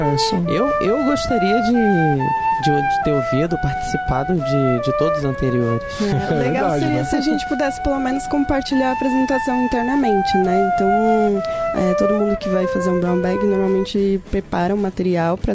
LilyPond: \new Staff \with { instrumentName = "flute" } { \time 4/4 \tempo 4 = 138 a'4 d''4 e''4 f''4 | g''4 a''4 g''4 e''4 | fis''2 e''4 d''4 | cis''2 fis''2~ |
fis''1 | a''2. g''4 | f''2 e''4 d''4 | e''8 d''8 c''4 b'2 | }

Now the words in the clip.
É, isso. Eu, eu gostaria de, de, de ter ouvido, participado de, de todos os anteriores. É, legal verdade, seria né? se a gente pudesse pelo menos compartilhar a apresentação internamente, né? Então, é, todo mundo que vai fazer um brown bag normalmente prepara um material para